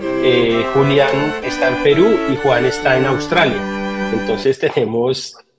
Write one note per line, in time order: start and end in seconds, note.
0.00 0.50 C3
0.00 0.48 E4
0.00 0.47 G4
0.00 0.47 C5
0.50 0.73 C4
0.50 0.97 G4
0.50 1.42 C5
0.50 0.96 E5
0.73 0.96 B3
0.96 1.42 A3
0.96 1.42 A4
0.96 1.41 F#5
1.41 1.89 B3
1.41 1.88 D4
1.41 1.88 B4
1.41 1.88 G5
1.89 2.35 C#4
1.89 2.36 E4
1.89 3.28 A4
1.89 2.34 E5
2.34 2.82 D4
2.34 4.44 D4
2.34 3.27 F#5
2.82 3.28 D3
3.29 4.44 G3
3.29 4.44 B4
3.29 4.44 G5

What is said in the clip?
eh, Julián está en Perú y Juan está en Australia. Entonces tenemos